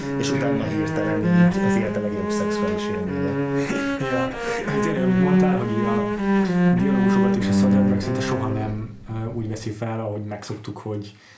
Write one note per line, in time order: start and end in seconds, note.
0.00 0.62 C#3
0.62 1.22 D#3
1.22 1.51 F3
1.51 1.82 G3
1.87 3.07 G#3
3.07 3.69 C#3
3.69 4.00 C#4
4.00 4.31 C4
4.32 4.63 A#3
4.64 4.95 G#3
4.96 5.58 F#3
5.58 6.18 G#3
6.18 6.46 G3
6.46 6.77 F3
6.79 7.40 G3
7.40 8.02 G2
8.02 8.63 C3